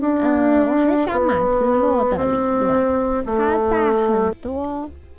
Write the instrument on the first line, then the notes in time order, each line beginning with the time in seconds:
bassoon
0.00 D4
1.12 B3
2.16 C4
3.26 A3